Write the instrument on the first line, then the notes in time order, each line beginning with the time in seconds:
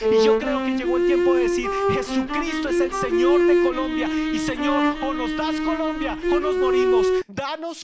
viola
0.01 A3
0.41 C4
0.83 F4
1.63 G4
2.06 C4
2.29 D4
2.45 D#4
2.68 F4
2.91 G4
3.09 F4
3.72 D#4
4.57 D4
4.94 D#4
6.22 F4
6.41 F#4